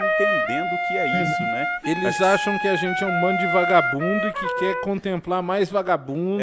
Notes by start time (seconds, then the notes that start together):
0.00 D#5
0.46 F5
1.83 G#5
2.85 F#5
3.06 F5
3.99 D#5
4.34 C#5
4.44 B4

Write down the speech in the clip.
entendendo o que é uhum. isso, né? Eles Acho acham que... que a gente é um bando de vagabundo e que quer contemplar mais vagabundos.